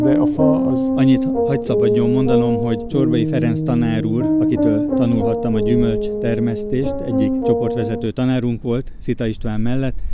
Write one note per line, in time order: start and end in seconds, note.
0.00 0.32 D4
0.37 1.34 C4
1.34 1.66 A#3
1.67 2.26 G#3
2.26 2.91 A#3
2.91 4.19 D#3
4.19 4.52 D#4
4.56 4.88 D4
4.89 5.20 C4
5.20 5.52 A#3
5.52 6.81 G#3
6.83 7.11 C#4
7.11 7.42 C4
7.42 8.06 A#3